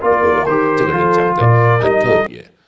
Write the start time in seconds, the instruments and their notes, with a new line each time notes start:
0.00 tuba A#3, trombone F4, horn A#4, trumpet D5
0.45 tuba D#3, trombone G4, trumpet C5
0.91 tuba F3, trombone F4, horn A4
1.38 tuba A#2, horn A#4, trumpet D5
1.80 tuba G3, trombone D#4, trumpet D#5
2.07 horn A4